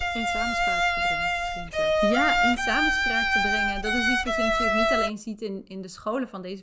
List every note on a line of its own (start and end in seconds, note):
0.00 1.68 F5
1.73 2.14 D#5
2.14 2.56 F5
2.56 3.82 G5
3.82 4.25 F#5
4.26 5.10 E5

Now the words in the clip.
In samenspraak te brengen, misschien zelfs. Ja, in samenspraak te brengen. Dat is iets wat je natuurlijk niet alleen ziet in, in de scholen van deze